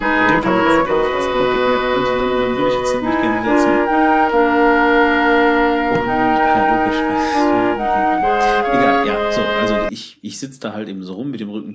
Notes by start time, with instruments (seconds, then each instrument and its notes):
0.00 bassoon G#3, clarinet D#4, oboe G#4, flute B4
0.41 bassoon F#3, clarinet E4, oboe A#4, flute C#5
0.63 bassoon E3
0.84 bassoon D#3, clarinet F#4, oboe B4, flute D#5
1.11 bassoon C#3
1.30 bassoon B2
2.57 bassoon B3
3.00 bassoon D#4, clarinet E4, flute G#5
3.42 bassoon D4, clarinet F4, oboe A#4
3.86 clarinet D#4, bassoon D#4, flute G5
4.31 bassoon A#3, clarinet D4, flute F5
6.04 clarinet D#4, bassoon D#4, flute G5
6.91 flute G#5
7.32 bassoon D4, clarinet F4
7.76 bassoon D#4, clarinet D#4, flute F#5
8.20 bassoon G#3, clarinet G#4, oboe C5
8.61 bassoon C#4, oboe C#5, flute F5
9.06 bassoon G#3, oboe C5, flute D#5